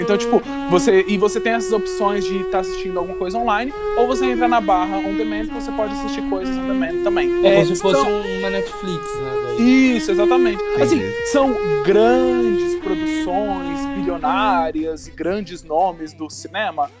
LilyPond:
\new Staff \with { instrumentName = "viola" } { \time 4/4 \tempo 4 = 131 ais4 cis'4 fis'2~ | fis'1 | gis'4 fis'8 e'8 dis'2 | cis'2 c'4 f'4~ |
f'4 gis'4 ais'4 gis'4~ | gis'4. dis'8 f'4 gis'4 | ais'4 gis'4 f'2 | dis'4 cis'2 c'4 | }